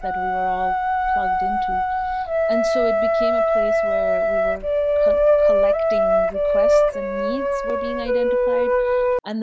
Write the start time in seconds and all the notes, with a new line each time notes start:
0.00 F#5
2.26 E5
4.63 D5
5.72 E5
6.33 D5
6.92 C#5
8.06 B4